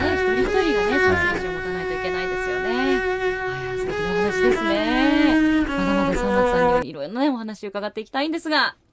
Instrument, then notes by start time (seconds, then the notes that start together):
cello
0.00 F#4
0.46 G#4
0.91 F#4
1.12 F4
1.37 F#4
3.89 G#4
4.29 F#4
4.55 E4
4.75 D#4
5.67 C#4
6.15 B3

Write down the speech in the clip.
一人一人がね、その精神を持たないといけないですよね。あいや、素敵なお話ですね。まだまだ三松さんにいろいろなね、お話を伺っていきたいんですが、